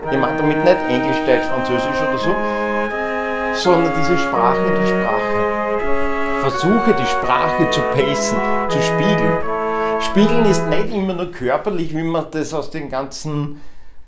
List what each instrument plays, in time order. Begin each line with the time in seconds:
0.00 cello D#3, trombone D#4, saxophone A#4, trumpet G5
0.74 cello D#4
1.47 cello C4, saxophone C5
2.20 cello G#3, trumpet G#5
2.89 cello C4, trombone G#4, saxophone D#5
3.64 cello C#4, saxophone C#5, trumpet F5
4.33 cello F#3, trombone A#4, trumpet D#5
5.06 cello G#3, trombone G#4, saxophone C5
5.77 cello C#4, saxophone C#5, trumpet E5
6.52 cello A#3, trombone F#4, trumpet F#5
7.23 cello B3, saxophone B4, trumpet D#5
7.62 cello A3
7.98 cello G#3, trombone E4, trumpet E5
8.34 trombone F#4
8.68 cello E3, trombone G#4, trumpet D#5
9.41 cello A3, trombone E4, saxophone A4, trumpet C#5
10.14 cello E3, saxophone G#4, trumpet B4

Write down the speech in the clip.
Ich meine damit nicht Englisch, Deutsch, Französisch oder so, sondern diese Sprache in der Sprache. Versuche die Sprache zu pacen, zu spiegeln. Spiegeln ist nicht immer nur körperlich, wie man das aus den ganzen